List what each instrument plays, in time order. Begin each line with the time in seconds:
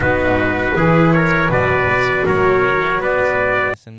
0.00 double bass B3, viola D#4, trumpet F#4 B4
0.75 double bass E3, viola E4, trumpet G#4
1.12 trumpet A#4 C#5
1.49 double bass B2, viola F#4, trumpet B4 D5
2.25 double bass F#3, trumpet A#4 C#5
3.00 double bass B3, trumpet B4 D5